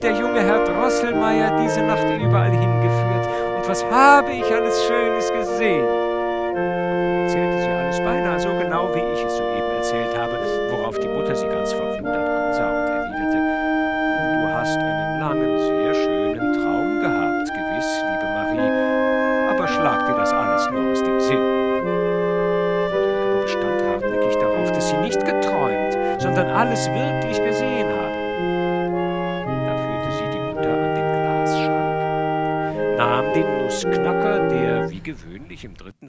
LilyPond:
<<
  \new Staff \with { instrumentName = "clarinet" } { \time 4/4 \tempo 4 = 55 ais'4. c''8 d''2 | dis''4 d''4 c''2 | d''2 dis''4 f''4 | g''2 dis''4 f''4 |
g''4 gis''4 g''8 f''8 dis''4 | d''2 c''4 b'4 | c''2~ c''8 cis''8 dis''4 | ais'2 c''4 ais'4 | }
  \new Staff \with { instrumentName = "flute" } { \time 4/4 f'4 g'8 a'8 ais'2 | c''4 ais'4 a'2 | ais'1~ | ais'1~ |
ais'4 c''4 d''4 c''4~ | c''4 b'4 c''8 gis'8 g'4~ | g'4 gis'2. | g'2 gis'4 g'4 | }
  \new Staff \with { instrumentName = "horn" } { \time 4/4 d'4 dis'4 f'2~ | f'1~ | f'2 ais4 d'4 | dis'2 g'4 f'4 |
dis'2 d'4 g'4 | gis'4 g'8 f'8 dis'4 d'8 dis'16 f'16 | dis'2 f'4 dis'4~ | dis'2. cis'4 | }
  \new Staff \with { instrumentName = "tuba" } { \time 4/4 ais4 dis4 ais,4 ais4 | a4 ais4 f2 | ais4. gis8 g4 ais4 | dis'4 dis4 dis'4 d'4 |
dis'4 c'4 b4 c'4 | f4 g4 gis8 f8 g4 | c4 gis4 f4 c8 cis8 | dis2 gis8 g8 f8 e8 | }
>>